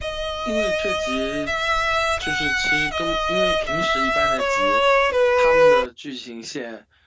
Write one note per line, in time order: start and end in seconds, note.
0.01 1.46 D#5
1.46 2.19 E5
2.22 2.91 F#5
2.91 3.64 D#5
3.66 4.38 E5
4.38 5.11 C#5
5.11 5.84 B4